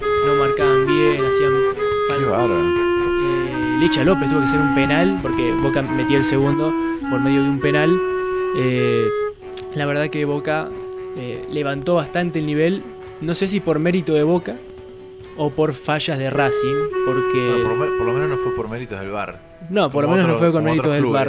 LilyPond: \new Staff \with { instrumentName = "clarinet" } { \time 4/4 \tempo 4 = 103 gis'4 g'8 f'8 g'4 gis'4 | f'2 dis'4 cis'4~ | cis'4 e'4 dis'4 e'4 | cis'4 fis'2 gis'4 |
fis'1~ | fis'1~ | fis'1 | gis'4 fis'2. | }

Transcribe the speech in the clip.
no marcaban bien, hacían Qué falta. Eh, Licha López tuvo que ser un penal porque Boca metió el segundo por medio de un penal. Eh, la verdad que Boca eh, levantó bastante el nivel. No sé si por mérito de Boca o por fallas de Racing, porque Bueno, por, lo me- por lo menos no fue por méritos del bar. no, por lo menos no fue con méritos del bar.